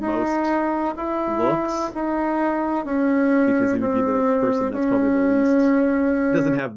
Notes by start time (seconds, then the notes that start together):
0.00 D#4
0.96 E4
1.94 D#4
2.85 C#4
3.80 C4
4.72 C#4